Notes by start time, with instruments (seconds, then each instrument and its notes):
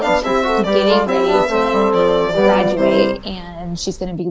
0.00 bassoon B3, trombone D4, horn D5, violin F5
0.23 bassoon C4, trombone E4, horn G4, violin E5
0.43 trombone F#4, horn A4
0.63 bassoon G3, trombone G4, horn B4, violin D5
0.87 trombone F4, horn A4
1.05 bassoon C4, trombone E4, horn G4, violin E5
1.27 bassoon B3, trombone D4
1.48 bassoon A3, trombone C4, horn A4
1.72 bassoon G3
1.93 bassoon F3, violin D5
2.32 bassoon G3, trombone B3, horn G4
2.56 horn F4
2.74 bassoon C3, trombone G3, horn E4, violin C5